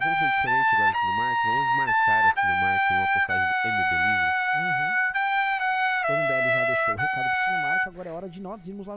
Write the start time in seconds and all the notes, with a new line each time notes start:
0.00 G5
0.46 A5
0.93 A#5
1.86 A5
2.36 G5
3.28 F#5
5.14 G5
5.60 F#5
6.03 E5
6.97 F#5